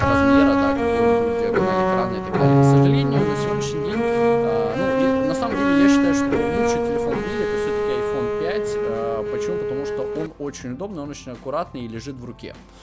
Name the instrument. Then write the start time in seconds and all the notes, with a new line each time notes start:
double bass
0.00 C#4
0.76 A#3
1.57 F#3
2.37 C#3
3.16 G#3
3.94 A#3
4.72 C4
5.53 C#4
6.34 A#3
7.13 G#3